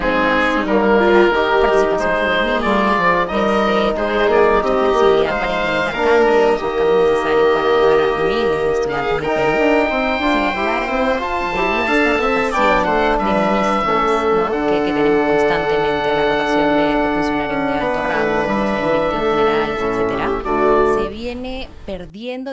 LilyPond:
<<
  \new Staff \with { instrumentName = "oboe" } { \time 4/4 \tempo 4 = 91 gis'4 ais'2 c''4 | d''4 dis''4 c''8 d''8 dis''4 | f''4. dis''2~ dis''8~ | dis''4. f''8 g''2~ |
g''4 a''2 g''8 fis''8 | e''2 fis''2~ | fis''1 | e''2. d''4 | }
  \new Staff \with { instrumentName = "viola" } { \time 4/4 dis'4. f'8 g'4 gis'4~ | gis'4 ais'4 gis'4 g'4 | c''4 ais'4 g'2~ | g'4. gis'8 ais'4 c''4~ |
c''2 f''8 e''8 d''8 c''8 | b'4 a'2.~ | a'2. b'4~ | b'4 a'4. g'8 fis'4 | }
  \new Staff \with { instrumentName = "trombone" } { \time 4/4 c'4 ais4 dis'2 | f'4 dis'2.~ | dis'4 d'4 ais2~ | ais2 dis'4. f'8 |
g'8 e'8 f'8 g'8 a'4 d'4~ | d'4 cis'4 d'2~ | d'1~ | d'2 cis'4 a4 | }
  \new Staff \with { instrumentName = "bassoon" } { \time 4/4 gis4 g4 dis4 gis4 | g8 f8 g4 gis8 ais8 c'8 ais8 | gis4 ais4 dis2~ | dis2 dis'8 d'8 c'8 d'8 |
e'8 c'8 f'8 e'8 d'8 c'8 b8 a8 | g4 a4 d2~ | d4 d'4. cis'8 b8 a8 | g8 e8 a4 a,4 d4 | }
>>